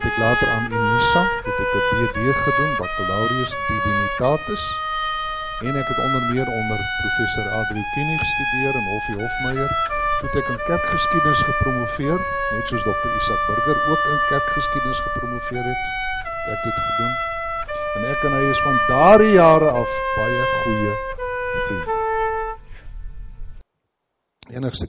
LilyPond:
\new Staff \with { instrumentName = "oboe" } { \time 4/4 \tempo 4 = 85 gis'4 ais'4 b'4 cis''4 | dis''4 cis''4 dis''2 | e''4 fis''2 gis''4~ | gis''4 fis''8 e''8 d''8 cis''8 d''4~ |
d''4 cis''4 d''2~ | d''2 fis''4 e''4~ | e''4 d''2. | c''2 b'4 a'4 | }